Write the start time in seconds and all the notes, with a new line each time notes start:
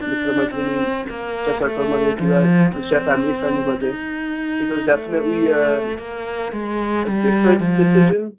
0.00 D4
0.51 C4
1.09 A#3
1.62 A3
2.19 F3
2.72 C4
3.80 D#4
4.90 A3
5.98 A#3
6.52 G#3
7.06 G3
7.59 F3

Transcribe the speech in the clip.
मित्रमैत्रिणीच्या सर्कलमध्ये किंवा दुसऱ्या family फ्रेंडमध्ये it was definitely a different decision